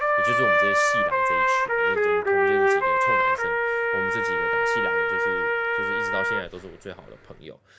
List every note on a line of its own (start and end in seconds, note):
0.00 1.11 D5
1.11 1.67 C5
1.68 1.95 A#4
1.95 2.23 G#4
2.25 2.80 G4
2.80 3.36 C5
3.38 6.46 A#4